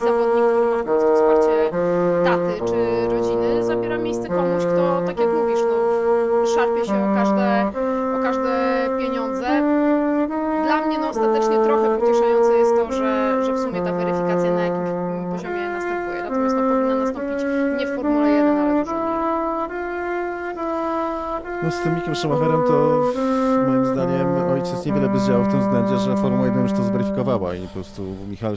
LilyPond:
\new Staff \with { instrumentName = "bassoon" } { \time 4/4 \tempo 4 = 70 ais4 dis4 f4 ais,4~ | ais,4 f4 ais2 | g4 c'2 d'4 | dis'4 a4 ais4 c'4 |
f2 f'4 c'4 | cis'4 d'4 e'4 f'4 | e'4 f'4 b4 c'4 | f4 g2. | }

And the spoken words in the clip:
zawodnik, który ma po prostu wsparcie taty czy rodziny, zabiera miejsce komuś, kto, tak jak mówisz, no, szarpie się o każde, o każde pieniądze. Dla mnie no, ostatecznie trochę pocieszające jest to, że, że w sumie ta weryfikacja na jakimś mm, poziomie następuje. Natomiast no, powinna nastąpić nie w Formule 1, ale dużo niżej. No z tym Mikiem Schumacherem to moim zdaniem ojciec niewiele by zdziałał w tym względzie, że Formuła 1 już to zweryfikowała i po prostu Michał